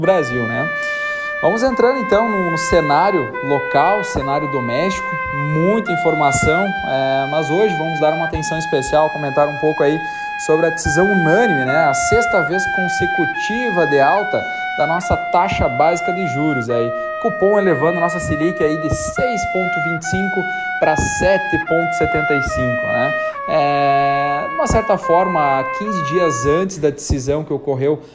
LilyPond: \new Staff \with { instrumentName = "trumpet" } { \time 4/4 \tempo 4 = 72 d''2 c''2 | b'4 c''2 f''4 | g''2 gis''2~ | gis''4 g''4 f''4 g''4 |
gis''4 fis''4 f''2 | dis''2. f''4 | fis''4 gis''4 f''4 dis''4 | cis''2 c''4 cis''4 | }